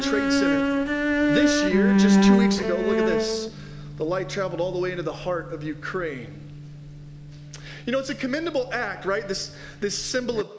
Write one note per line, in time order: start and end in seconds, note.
0.00 0.86 C#4
0.86 1.70 D4
1.70 2.57 G3
2.61 3.47 A3
3.47 10.42 D3